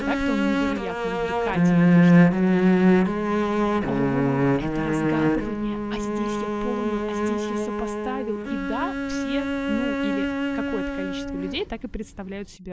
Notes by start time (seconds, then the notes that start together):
0.00 C#4
0.76 A#3
1.55 F3
2.32 F#3
3.06 G#3
3.84 C#3
4.61 D#3
5.40 G#3
8.45 C#4